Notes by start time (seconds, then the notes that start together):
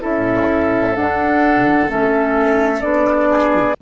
0.00 C#4 E4 A4 E5
0.95 D4 F#5
1.88 A3 C#4 E5
2.80 B3 D4 D5
3.29 G#4